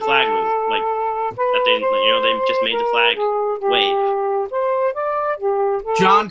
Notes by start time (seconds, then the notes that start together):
0.00 A4
1.36 B4
1.79 C5
2.69 A#4
3.13 G#4
3.58 G4
4.50 C5
4.93 D5
5.37 G4
5.82 A4